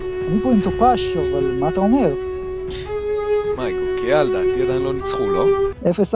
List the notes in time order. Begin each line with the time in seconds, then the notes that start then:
0.00 F#4
2.85 G#4
3.58 F#4
5.00 G4